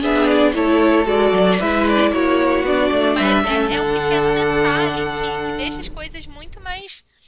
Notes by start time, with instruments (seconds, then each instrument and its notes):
0.00 cello B3, viola D4, violin G#4 E5
0.27 violin D5
0.54 cello A3, viola E4, violin A4 C#5
1.05 cello G#3, viola F#4, violin D5
1.31 cello F#3
1.58 cello G#3, viola E4, violin B4 E5
1.87 violin D5
2.12 cello A#3, violin F#4 C#5
2.63 cello B3, viola D4, violin D5
2.91 cello A3
3.17 cello G3, violin B4 E5
3.43 cello A3, viola C#4, violin A4
3.70 cello D3, viola D4, violin F#5